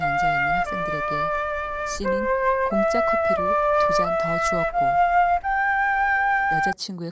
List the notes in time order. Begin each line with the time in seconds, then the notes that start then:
0.00 F5
0.65 D5
2.03 C5
2.70 E5
3.36 D5
4.04 E5
4.72 F5
5.42 G5